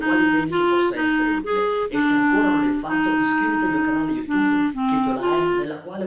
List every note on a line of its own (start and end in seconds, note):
0.00 0.47 D#4
0.49 0.94 F4
0.94 1.41 D#4
1.43 1.90 G#4
1.90 2.85 D4
2.85 4.25 D#4
4.25 4.73 D4
4.73 5.19 C4
5.19 5.66 F4